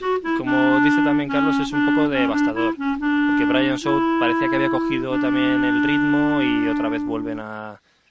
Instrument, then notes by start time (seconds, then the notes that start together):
clarinet
0.00 F#4
0.22 E4
0.43 D4
1.25 C#4
1.69 D4
2.10 C#4
2.30 D4
2.53 E4
2.76 C#4
2.98 D4
3.81 E4
5.08 D4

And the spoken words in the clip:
como dice también Carlos, es un poco devastador, porque Brian Shaw parecía que había cogido también el ritmo y otra vez vuelven a